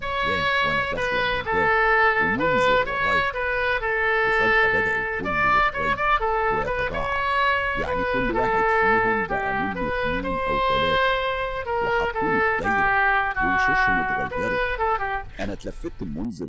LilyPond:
\new Staff \with { instrumentName = "oboe" } { \time 4/4 \tempo 4 = 126 cis''2 b'4 a'4~ | a'4 b'4 cis''4 b'4 | a'2. d''4 | cis''8 d''8 a'4 b'8 cis''4.~ |
cis''8 b'4 a'2 g'8~ | g'8 b'4 c''2~ c''8~ | c''8 ais'4 a'4 g'4. | fis'2 b'4 a'8 g'8 | }